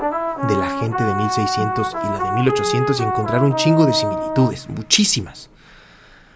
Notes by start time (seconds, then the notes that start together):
0.00 D4
0.11 E4
0.36 C#4
0.92 F#4
1.93 E4
2.18 F#4
2.48 G#4
2.98 F#4
3.24 E4
3.50 D#4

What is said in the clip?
de la gente de 1600 y la de 1800 y encontrar un chingo de similitudes, muchísimas.